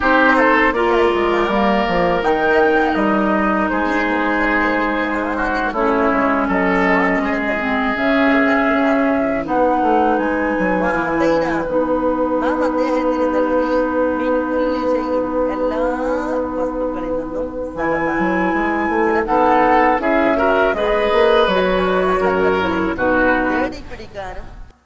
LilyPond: <<
  \new Staff \with { instrumentName = "flute" } { \time 4/4 \tempo 4 = 81 c''4 d''2 g''4 | dis''4 c''2~ c''8. cis''16~ | cis''8. dis''2 e''4~ e''16~ | e''8. fis''4 gis''2 fis''16~ |
fis''1~ | fis''1 | gis''2 fis''4 e''4 | dis''4 cis''2 b'4 | }
  \new Staff \with { instrumentName = "oboe" } { \time 4/4 g'8 a'8 ais'2.~ | ais'4 gis'2~ gis'16 fis'8 e'16~ | e'8. a'4 gis'2~ gis'16~ | gis'8. b'2.~ b'16~ |
b'1~ | b'1~ | b'2 a'4 gis'8 ais'8 | b'2 ais'4 fis'4 | }
  \new Staff \with { instrumentName = "clarinet" } { \time 4/4 dis'4 f'4 ais4 dis'4~ | dis'2.~ dis'8. cis'16~ | cis'2~ cis'16 c'8 cis'4~ cis'16~ | cis'8. dis'2 e'4 dis'16~ |
dis'1~ | dis'1 | e'2 dis'4 e'8 fis'8 | gis'4 fis'4. e'8 dis'4 | }
  \new Staff \with { instrumentName = "bassoon" } { \time 4/4 c'4 ais8 gis8 g8 f8 dis4 | g4 gis2~ gis8. a16~ | a16 gis8 fis4 gis4 cis4 cis'16~ | cis'8. b8 a8 gis8 fis8 e4 b16~ |
b1~ | b1 | e8 fis8 gis8 a8 b4 cis'4 | gis8 ais8 fis4 fis,4 b,4 | }
>>